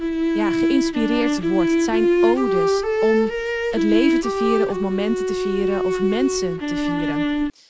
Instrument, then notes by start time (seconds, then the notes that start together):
viola
0.00 E4
0.93 D4
1.42 E4
1.90 F4
2.37 G4
2.83 A4
3.29 A#4
3.75 E4
4.22 G4
4.71 F#4
6.60 D4